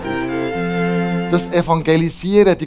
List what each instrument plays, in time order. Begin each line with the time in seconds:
0.00 cello C3, viola E4, violin A#4 G5
0.28 violin A4 F5
0.52 cello F3, viola C4